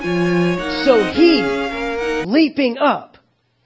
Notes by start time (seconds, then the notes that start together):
0.00 F3 F4 C#5 G#5
0.57 A#3 D#4 F#5
0.85 C4 D#5
1.12 C#4 G#4 F5
1.70 A#3 A#4
1.97 D#4 F#5